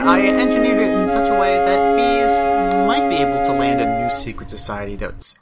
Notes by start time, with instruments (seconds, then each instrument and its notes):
0.00 tuba C4, viola D#4, violin G#4, flute D#5
1.05 tuba C#4, viola C#4, flute F5